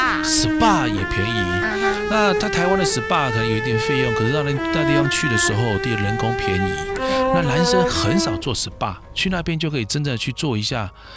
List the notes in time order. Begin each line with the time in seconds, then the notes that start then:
0.00 D#4
1.00 F4
1.70 G4
1.93 G#4
2.41 G4
2.89 A4
4.56 E4
5.03 F4
5.52 G4
6.97 C4
7.43 B3
7.91 E4